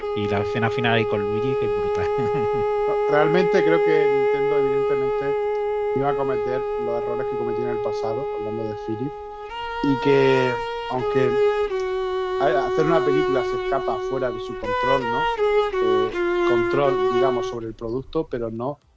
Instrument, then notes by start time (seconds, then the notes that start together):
violin
0.00 G#4
9.49 A#4
10.99 G#4
11.70 F#4
14.64 B4
15.00 A#4
15.37 G#4
15.73 F#4
16.13 F4
16.83 F#4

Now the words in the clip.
y la escena final ahí con Luigi, que es brutal. Realmente creo que Nintendo, evidentemente, iba a cometer los errores que cometió en el pasado, hablando de Philip, y que aunque hacer una película se escapa fuera de su control, ¿no? Eh, control, digamos, sobre el producto, pero no